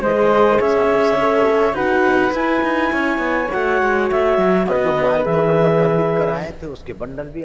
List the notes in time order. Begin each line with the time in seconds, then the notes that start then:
0.00 G#3 G#4 C5 D#5
0.59 C#4 C#5 E5
1.19 A4
1.73 D#4 F#4 B4 F#5
2.32 E4 G#5
2.62 D#4
2.92 C#4 C#5
3.18 B3
3.49 A3 F#4 F#5
3.82 G#3
4.10 A3 E5
4.38 F#3
4.66 B3 B4 D#5
5.21 E3 G#4 E5